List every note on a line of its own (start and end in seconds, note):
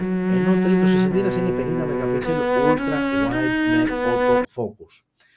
0.00 1.11 F#3
1.11 2.22 B2
2.24 2.77 B3
2.77 3.31 C#4
3.31 3.86 D#4
3.89 4.44 B3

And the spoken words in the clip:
ενώ ο τρίτος αισθητήρας είναι 50 MP ultra wide με autofocus.